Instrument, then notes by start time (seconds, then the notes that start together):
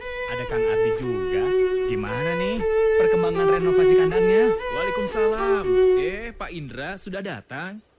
viola
0.00 B4
0.49 A4
1.02 F#4
2.06 B4
2.59 A4
3.34 G4
3.60 F#4
4.10 A4
4.59 B4
5.11 A4
5.38 G4
5.62 F#4